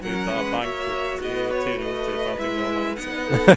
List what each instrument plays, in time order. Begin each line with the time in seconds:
0.00 cello F#3, viola C#4, violin A#4 F#5
0.31 cello G#3, violin B4
0.59 cello A#3, viola F#4, violin C#5 E5
1.20 cello B3, violin B4 D#5
1.50 violin C#5
1.76 cello A3, violin D#5
2.38 cello G#3, viola E4, violin E5
2.95 cello B3, viola D#4, violin F#5
3.25 violin A4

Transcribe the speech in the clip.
byta bankkort i tid och otid för allting blev avmagnetiserat.